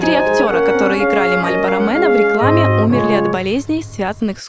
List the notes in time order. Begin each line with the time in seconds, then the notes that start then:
0.00 F#3 D#4 C5 G#5
0.24 G#3
0.46 A#3 C#4 A#4 F#5
0.73 C4
0.93 C#4 G#4 F5
1.44 F#3 A#4 D#5
1.68 F5
1.79 F#5
1.93 G#3 G#4 F5
2.39 G#2 C4 D#5
2.65 F#4
2.88 C#3 G#3 F4 C#5